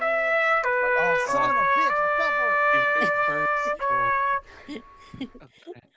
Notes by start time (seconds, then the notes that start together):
0.00 E5
0.63 B4
1.27 C#5
1.89 D5
3.79 C#5